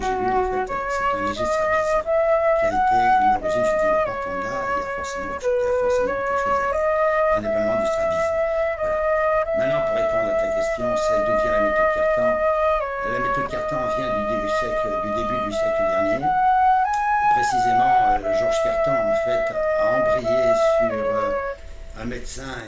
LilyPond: \new Staff \with { instrumentName = "flute" } { \time 4/4 \tempo 4 = 89 fis'4 cis''4 dis''4 e''4 | fis''4 dis''4 cis''2 | b'4 cis''4 dis''4 e''4~ | e''4 dis''4 e''2 |
dis''2. cis''4 | dis''2. e''4 | fis''4 gis''4 fis''4 e''4~ | e''4 dis''4 e''4 cis''4 | }